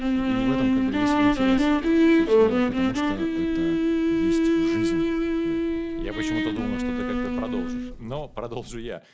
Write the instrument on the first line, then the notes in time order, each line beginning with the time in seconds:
viola
0.00 C4
0.93 D4
1.36 C4
1.58 D4
1.83 E4
2.27 A3
2.49 B3
2.72 C4
2.94 D4
3.18 E4
6.11 D#4
6.56 B3